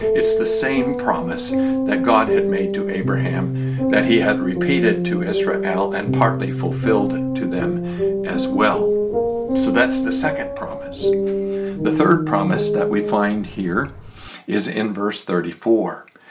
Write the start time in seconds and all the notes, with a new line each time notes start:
0.00 A3
0.75 B3
1.49 C4
2.26 G3
3.02 C3
3.78 C4
4.55 F3
5.29 G3
6.06 C3
6.82 C4
7.59 F3
7.97 G3
8.32 C4
8.72 G#3
9.12 A#3
9.48 C4
10.22 C#4
11.01 G3
11.76 D#3
12.52 G#3